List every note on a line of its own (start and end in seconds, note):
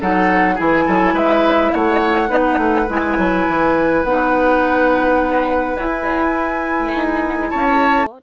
0.00 0.59 F#3
0.00 0.56 D#4
0.00 0.54 A4
0.00 0.58 F#5
0.54 0.87 E3
0.54 2.28 E4
0.54 0.83 G#4
0.54 1.17 G#5
0.86 1.13 F#3
0.86 1.13 A4
1.13 1.71 G#3
1.13 1.71 B4
1.13 1.73 E5
1.73 2.29 A3
1.73 2.29 C#5
1.73 2.88 F#5
2.28 2.57 B3
2.28 2.85 D#4
2.28 7.48 B4
2.57 2.86 A3
2.89 3.17 G#3
2.89 4.04 E4
2.89 4.03 G#5
3.17 3.46 F#3
3.48 4.03 E3
4.03 5.76 B3
4.03 5.77 D#4
4.03 5.77 F#5
5.77 8.06 E4
5.77 6.93 E4
5.77 7.50 G#5
6.94 7.52 D#4
7.50 8.06 C#4
7.50 8.06 C#5
7.50 8.06 A5